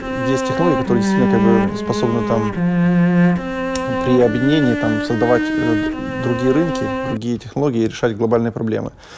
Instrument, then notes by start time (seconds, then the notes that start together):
cello
0.00 C4
0.86 G3
1.68 G#3
2.55 F3
3.36 C4
4.23 D4
5.08 D#4
5.92 C4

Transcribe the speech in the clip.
есть технологии, которые действительно как бы способны там при объединении там, создавать э, другие рынки, другие технологии и решать глобальные проблемы.